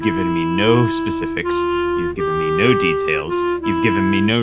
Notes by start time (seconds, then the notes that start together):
0.00 E4
1.42 F4
2.16 G4
3.26 F4
3.60 E4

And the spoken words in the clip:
given me no specifics. You've given me no details. You've given me no